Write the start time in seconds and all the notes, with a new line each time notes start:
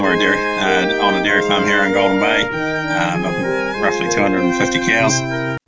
0.00 G#3 D#4 C5 G#5
0.64 A#3 G4 G5
1.26 G#3 C5 F5
1.85 A#3 D4 A#4
2.51 D#3 D#4 G5
2.82 D4
3.13 F3 C4 G#4 G#5
3.42 G3 A#4
3.73 G#3 F4 C5
4.05 A#3
4.36 C4 G5
4.98 C3 E4
5.29 A#4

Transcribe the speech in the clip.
We're a dairy uh, on a dairy farm here in Golden Bay, uh, milking roughly 250 cows